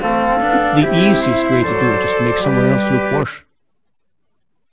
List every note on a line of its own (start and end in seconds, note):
0.00 0.41 A3
0.00 0.40 C4
0.00 0.82 A4
0.00 0.81 F5
0.40 0.81 B3
0.40 0.80 D4
0.81 1.62 C4
0.81 1.63 E4
0.81 1.21 G4
0.81 1.62 E5
1.21 2.43 C5
1.63 2.43 F#3
1.63 2.41 A4
1.63 3.23 D5
2.41 3.23 G3
2.41 3.22 G4
2.41 3.23 B4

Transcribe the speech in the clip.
the, the easiest way to do it is to make someone else look worse.